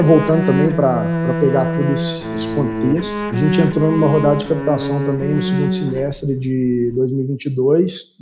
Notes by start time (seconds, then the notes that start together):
0.00 G#3
0.32 F#3
0.71 E3
2.21 A2
3.00 G#3
3.33 F#3
3.71 G#3
4.44 C#3
5.20 F#3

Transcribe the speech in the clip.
voltando também para pegar todo esse, esse, contexto, a gente entrou numa rodada de captação também no segundo semestre de 2022.